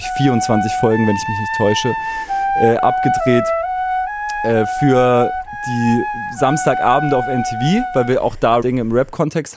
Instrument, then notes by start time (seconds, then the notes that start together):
flute
0.00 F#5
0.89 A5
2.27 G5
2.75 F#5
3.19 E5
3.62 F#5
4.06 G#5
4.52 F#5
5.45 G#5
6.35 F#5